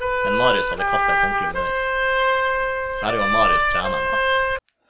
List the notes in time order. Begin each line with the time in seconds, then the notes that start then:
0.00 B4
0.78 G4
1.53 C5
3.07 D5
3.83 C5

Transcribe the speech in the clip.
men Marius hadde kasta inn håndkle underveis. Så her er jo Marius treneren, da.